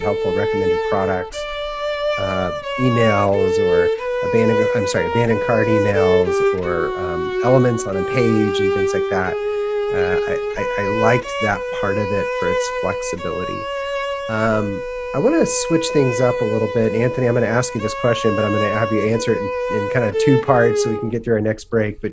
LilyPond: \new Staff \with { instrumentName = "violin" } { \time 4/4 \tempo 4 = 91 a'2 d''2 | cis''4 a'4 b'4. ais'8 | b'4 a'8 g'8 fis'2 | g'2 gis'2 |
b'4 cis''8 b'2~ b'8 | cis''2 b'2~ | b'2. cis''4~ | cis''4 b'4. a'8 gis'4 | }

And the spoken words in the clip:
helpful, recommended products, uh, emails, or abandoned, I'm sorry, abandoned cart emails, or um, elements on a page and things like that. Uh, I, I, I, liked that part of it for its flexibility. Um, I want to switch things up a little bit. Anthony, I'm going to ask you this question, but I'm going to have you answer it in, in, kind of two parts so we can get through our next break. But